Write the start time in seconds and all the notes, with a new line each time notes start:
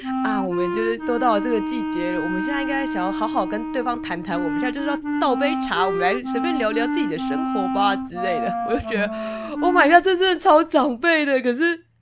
0.00 C4
0.48 F4
0.96 D#4
4.29 D4
4.74 D#4
5.01 D4
5.24 C4
5.73 G4
6.20 C4
6.66 D4
7.13 C4
8.12 A#3
8.82 A3
8.92 G3
9.04 A3
9.51 D4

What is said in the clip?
啊，我们就是都到了这个季节了，我们现在应该想要好好跟对方谈谈，我们现在就是要倒杯茶，我们来随便聊聊自己的生活吧之类的。我就觉得，Oh my god，这真的超长辈的，可是。